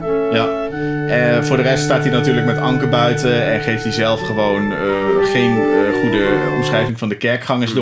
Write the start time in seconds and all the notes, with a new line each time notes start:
0.00 A3 C#4 A4 E5
0.69 D3 D4 F#5
4.16 F#3 A5
4.86 G3 G4 A#5
5.16 G4 A5
5.52 D4 A4
5.85 F#4 A#4
6.05 E4
6.22 D3 F#4 C5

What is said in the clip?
ja. Eh, voor de rest staat hij natuurlijk met Anke buiten en geeft hij zelf gewoon eh, geen eh, goede omschrijving van de kerkgangers Mhm.